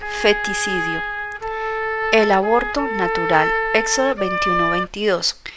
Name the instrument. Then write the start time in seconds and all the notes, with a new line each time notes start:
oboe
0.00 G#4
1.40 A4
2.42 G#4
2.77 A4
4.16 D5